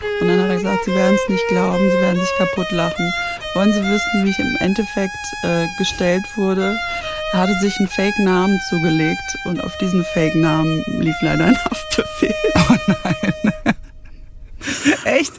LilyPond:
\new Staff \with { instrumentName = "violin" } { \time 4/4 \tempo 4 = 141 gis'4. ais'8 c''4 ais'4 | c''4 cis''4 dis''4 f''4 | dis''4 f''4 g''4 gis''4~ | gis''2.~ gis''8 f''8~ |
f''8 dis''4 f''8 fis''8 gis''4 g''8~ | g''2~ g''8 dis''4.~ | dis''2 f''4. dis''8~ | dis''1 | }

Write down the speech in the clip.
Und dann hat er gesagt, sie werden es nicht glauben, sie werden sich kaputt lachen. Wollen Sie wissen, wie ich im Endeffekt äh, gestellt wurde? Er hatte sich einen Fake-Namen zugelegt und auf diesen Fake-Namen lief leider ein Haftbefehl. Oh nein. Echt?